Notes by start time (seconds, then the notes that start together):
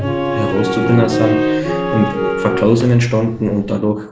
0.00 C#3 C#4 F4 C#5
0.53 F#3 F#4 A#4
0.82 F3
1.09 D#3 D#4 C5
1.62 F3 C#4 G#4 C#5
1.91 C#3
2.13 F#3 A#4
2.43 F#4